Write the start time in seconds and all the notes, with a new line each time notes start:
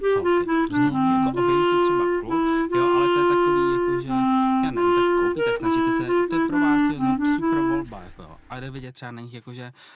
0.00 G4
0.22 F4
0.44 E4
0.69 D4
0.90 C4
1.33 F4
2.27 E4
2.69 F4
4.06 C4
4.72 F4
5.35 A#4
5.60 E4
6.05 F4
6.28 E4
6.48 D4
6.95 C4
7.17 D4
7.38 E4